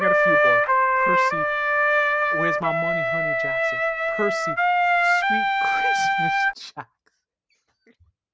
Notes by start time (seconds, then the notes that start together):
0.00 D5
0.67 C5
1.30 D5
2.63 E5
4.56 F5
5.22 G5